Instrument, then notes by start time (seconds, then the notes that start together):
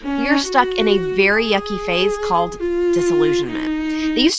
viola
0.04 C#4
0.43 F#4
1.32 G#4
2.60 F4
3.47 D#4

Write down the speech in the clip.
we are stuck in a very yucky phase called disillusionment. They used